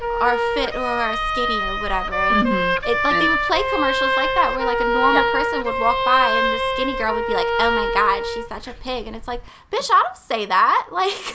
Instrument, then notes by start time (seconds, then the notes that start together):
oboe
0.00 A#4
0.70 D#5
2.11 D5
2.44 C5
2.81 D5
3.53 C5
4.58 A#4
5.65 C5
7.07 A#4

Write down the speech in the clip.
are fit or are skinny or whatever and it like they would play commercials like that where like a normal Yeah. person would walk by and this skinny girl would be like oh my god she's such a pig and it's like bitch i don't say that like